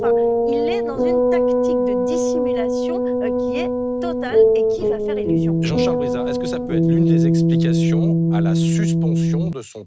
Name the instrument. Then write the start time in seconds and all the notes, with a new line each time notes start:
tuba
0.00 A#3
0.97 B3
4.31 A3
4.80 G#3
5.25 E3
5.73 B3
6.68 E3